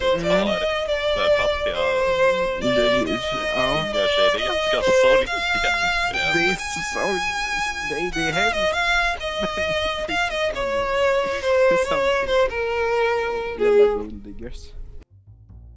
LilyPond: \new Staff \with { instrumentName = "violin" } { \time 4/4 \tempo 4 = 137 c''8 d''8 dis''4 d''2 | c''2 d''4 dis''4~ | dis''4 d''4 dis''4 c''4 | f''2 g''4 gis''4~ |
gis''2~ gis''8 fis''8 f''8 dis''8 | f''4 dis''2 f''8 dis''8 | cis''2 c''4 cis''4 | c''8 ais'2~ ais'8 gis'4 | }